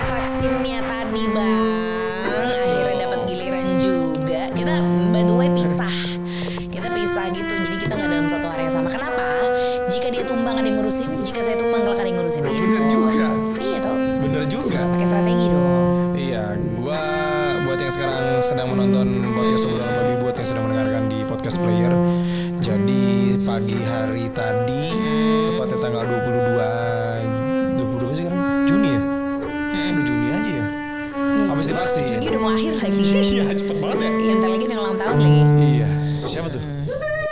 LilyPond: \new Staff \with { instrumentName = "double bass" } { \time 4/4 \tempo 4 = 53 c'4 a4 b4 c'4 | f2 f'8 e'8 d'8 c'8 | b4 c'4 ais4 a4 | c'4 f2 f'4 |
b8 g8 a8 b8 c'4 f4 | g4 c'8 b8 a4 b4 | c'4 cis'4 d'4. cis'8 | b8 a8 g4 a4 d4 | }